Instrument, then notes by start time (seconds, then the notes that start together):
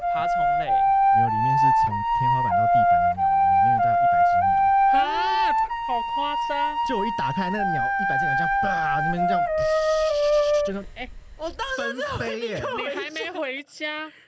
flute
0.00 F5
0.65 G5
1.26 A5
1.89 A#5
2.49 F5
3.16 G5
3.78 F5
4.40 G5
5.04 A5
5.68 A#5
7.57 G5
9.15 F5
9.47 D#5
10.09 D5